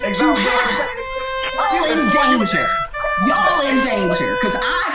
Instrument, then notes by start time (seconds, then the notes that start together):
oboe
0.00 B4
0.96 C5
1.94 D5
2.38 E5
2.93 D5
3.63 C5
3.88 B4